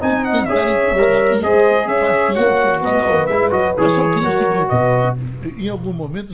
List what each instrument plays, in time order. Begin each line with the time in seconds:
0.00 tuba C4, trombone D#4, horn D#5, trumpet G#5
0.24 trumpet F#5
0.45 tuba C#4, trombone G#4, horn C#5, trumpet E5
0.94 tuba G3, trombone A#4
1.41 tuba G#3, trombone G#4, horn C5, trumpet D#5
1.85 tuba C#4, horn C#5, trumpet E5
2.34 tuba A#3, trombone F#4, trumpet F#5
2.81 tuba B3, horn B4, trumpet D#5
3.08 tuba A#3
3.26 tuba G#3, trombone E4, trumpet E5
3.50 tuba F#3, trombone F#4, trumpet D#5
3.77 tuba E3, trombone G#4, trumpet C#5
4.21 tuba F#3, trombone F#4, horn A#4
4.69 tuba B2, horn B4, trumpet D#5